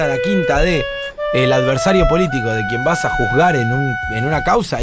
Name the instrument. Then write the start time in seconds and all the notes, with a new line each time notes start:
clarinet
0.01 B4
0.55 C#5
1.17 D5
1.74 E5
2.28 F#5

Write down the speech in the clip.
a la quinta de el adversario político de quien vas a juzgar en, un, en una causa,